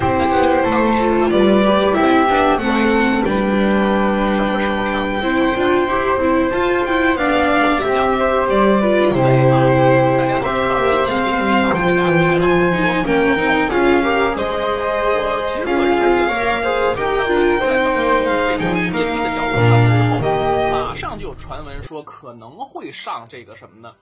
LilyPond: <<
  \new Staff \with { instrumentName = "violin" } { \time 4/4 \tempo 4 = 92 c''2 d''4 e''4 | fis''4 g''2.~ | g''2 a''8 g''8 f''4 | e''4 d''4 c''2 |
e''4 f''4 g''4 gis''4 | g''4 f''4 dis''2 | f''2 g''2 | f''8 g''16 gis''16 f''2 dis''4 | }
  \new Staff \with { instrumentName = "flute" } { \time 4/4 g'4 a'4 b'4 g'4 | a'4 b'2. | c''2. d''4 | g'8 c''4 b'8 g'2 |
c''1 | ais'4 gis'8 ais'8 c''2 | gis'4 cis''8 c''8 ais'4 c''4~ | c''8 gis'8 ais'4. gis'8 g'4 | }
  \new Staff \with { instrumentName = "viola" } { \time 4/4 e'4. f'4 g'8 e'8 d'8 | c'4 d'2. | e'8 f'8 g'8 e'8 f'8 e'8 d'4 | g'4. f'8 e'2 |
g'4 c'4 f'4. dis'8 | cis'8 dis'8 f'8 g'8 gis'2 | f'4 ais'8 gis'8 g'8 f'8 dis'4~ | dis'2 d'4 ais4 | }
  \new Staff \with { instrumentName = "double bass" } { \time 4/4 c'8 b8 a4 g4 c'8 b8 | a4 g2. | c'8 d'8 e'8 c'8 f'4 b4 | c'4 g4 c2 |
c'8 ais8 gis8 g8 f8 e8 f4 | ais8 c'8 cis'4 gis2 | cis'8 c'8 ais4 dis'8 d'8 c'8 ais8 | gis8 f8 ais4 ais,4 dis4 | }
>>